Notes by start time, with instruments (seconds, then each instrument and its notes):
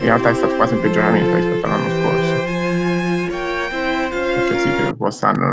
0.00 cello C4, viola E4, violin G4 C5
0.78 cello F3, viola F4, violin A4
1.64 cello E3, viola G4, violin C5 G5
2.44 cello F3, viola F4, violin G#5
3.29 cello A#3, violin C#5 G5
3.70 cello C4, viola E4, violin C5
4.10 cello C#4, viola F4, violin F5
4.52 violin A#4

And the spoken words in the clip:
realtà è stato quasi un peggioramento rispetto all'anno scorso. Perché sì, quest'anno